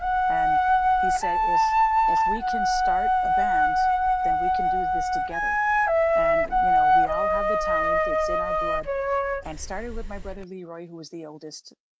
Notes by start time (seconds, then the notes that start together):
0.00 F#5
1.20 A5
2.37 F#5
5.30 G#5
5.87 E5
6.49 F#5
7.06 D#5
8.85 C#5